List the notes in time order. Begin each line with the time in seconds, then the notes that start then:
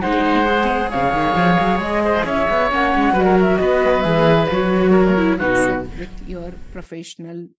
0.00 G#3 D#4 C5 F#5
0.44 G#4
0.90 C#3 C#5 F5
1.13 D#3
1.35 F3
1.59 F#3
1.78 G#3 D#5
2.04 C5
2.24 C#4 C#5 E5
2.49 B3
2.69 A#3 C#4 F#5
2.95 G#3
3.12 F#3 F#4 B4
3.23 A#4
3.40 E5
3.57 B3 B4 D#5
4.01 E3 G#4 E5
4.50 F#3 F#4 C#5
4.91 A#4
5.16 E4
5.38 B2 D#4 F#4 B4